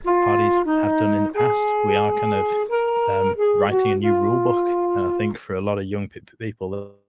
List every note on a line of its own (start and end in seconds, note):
0.04 0.64 F4
0.64 1.31 D#4
1.34 2.67 G#4
2.68 3.35 A#4
3.35 3.67 G#4
3.67 3.98 F#4
3.98 5.32 F4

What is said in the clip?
parties have done in the past. We are kind of um, writing a new rule book, and I think for a lot of young people,